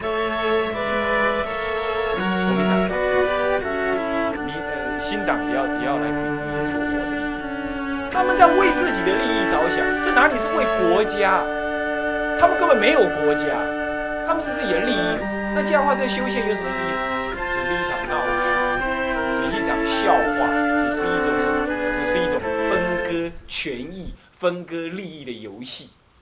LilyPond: <<
  \new Staff \with { instrumentName = "clarinet" } { \time 4/4 \tempo 4 = 83 e''2. fis''8 e''8 | d''4 e''4 fis''2~ | fis''2.~ fis''16 g''8.~ | g''4~ g''16 fis''4 e''4 fis''8.~ |
fis''1 | g''4 ais''2. | a''4 g''2 a''8 g''8 | f''4 a'4 b'4 c''4 | }
  \new Staff \with { instrumentName = "oboe" } { \time 4/4 cis''4 d''4 cis''2 | b'4 a'2.~ | a'2.~ a'16 b'8.~ | b'16 a'4. d''8 cis''4 d''8.~ |
d''1~ | d''2. e''4 | c''4 d''4 c''8 ais'8 a'4~ | a'4 fis'4 gis'4 a'4 | }
  \new Staff \with { instrumentName = "cello" } { \time 4/4 a'4 b'4 a'4 ais'4 | fis'8 g'8 fis'8 e'8 d'2~ | d'2~ d'8. cis'8 d'8.~ | d'16 e'4 fis'8 g'8 a'4.~ a'16~ |
a'1 | d'4 g'2. | f'2 e'2 | d'2. e'8 f'8 | }
  \new Staff \with { instrumentName = "cello" } { \time 4/4 a4 gis4 ais4 fis4 | b4 cis'4 d'2 | d4~ d16 d'4 cis'4 b8.~ | b16 cis'4 d'4 a4 d'8.~ |
d'1 | ais8 a8 g2 c'4 | f'4 b4 c'4 cis'4 | d'4 c'4 b4 a4 | }
>>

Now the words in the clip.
我民进党我有的利益，国民党也要争取我的利益，民呃新党也要也要来补补，也说我的利益怎么样？他们在为自己的利益着想，这哪里是为国家？他们根本没有国家，他们是自己的利益。那这样的话，这修宪有什么意思？只是一场闹剧，只是一场笑话，只是一种什么？只是一种分割权益、分割利益的游戏。